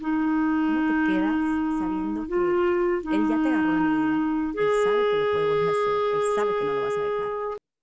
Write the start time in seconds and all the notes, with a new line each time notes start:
0.00 D#4
2.28 F4
3.02 D#4
4.53 G#4